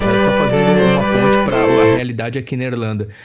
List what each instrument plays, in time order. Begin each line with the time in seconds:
0.00 cello G3, viola G4, violin B4 D5
0.50 cello F#3, violin A4, viola A4
0.75 violin C5
0.99 cello G3, viola G4, violin B4
1.48 cello A3, viola E4, violin A4 C5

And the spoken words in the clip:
É só fazendo uma ponte para a realidade aqui na Irlanda.